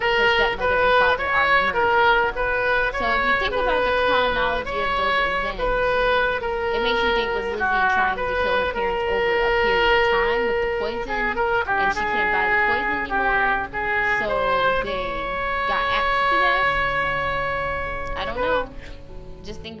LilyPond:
\new Staff \with { instrumentName = "oboe" } { \time 4/4 \tempo 4 = 103 ais'4 b'4 cis''4 ais'4 | b'4 cis''4 b'2 | cis''4. b'4. ais'4~ | ais'4 fis'4 b'4 ais'4~ |
ais'2. gis'8 ais'8 | g'8 gis'2 g'4 gis'8~ | gis'8 c''4 cis''2~ cis''8~ | cis''2.~ cis''8 b'8 | }